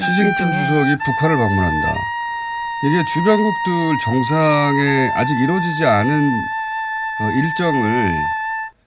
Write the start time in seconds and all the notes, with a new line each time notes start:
0.00 G5
0.99 A5
1.94 A#5
4.85 A5